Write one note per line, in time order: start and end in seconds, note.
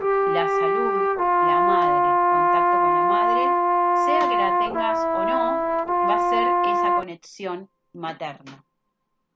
0.00 1.18 G4
1.18 4.71 F4
4.73 5.87 E4
5.87 7.03 F4